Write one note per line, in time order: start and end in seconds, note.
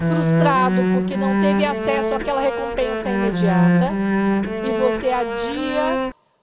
0.00 0.54 E3
0.54 1.09 F#3
1.14 1.64 G3
1.64 2.19 A3
2.22 2.78 A#3
2.78 3.05 A3
3.05 3.31 G3
3.31 3.87 F3
3.88 4.43 G3
4.45 5.00 A3
5.01 5.55 A#3
5.55 6.11 C4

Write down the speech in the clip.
frustrado, porque não teve acesso àquela recompensa imediata, e você adia